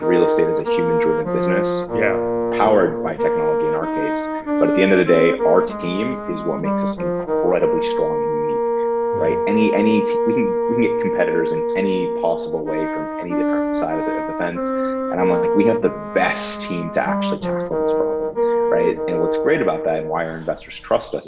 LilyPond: \new Staff \with { instrumentName = "bassoon" } { \time 4/4 \tempo 4 = 95 dis4 ais4 f4 ais,4~ | ais,4 ais4 dis'4 d'4 | c'8 ais8 gis4. g8 f8 dis8 | ais1~ |
ais1 | dis'4 d'4 dis'4 c'4 | ais4 gis2 g8 f8 | dis4 ais4 dis2 | }